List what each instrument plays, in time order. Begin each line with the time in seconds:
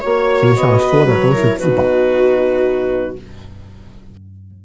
0.00 bassoon A#3, horn F#4, viola C#5, clarinet C#5
0.55 bassoon B3, clarinet D#5
0.83 viola B4
1.04 bassoon F#3, clarinet C#5
1.32 horn E4, viola A#4
1.58 bassoon B2, horn D#4, viola F#4, clarinet B4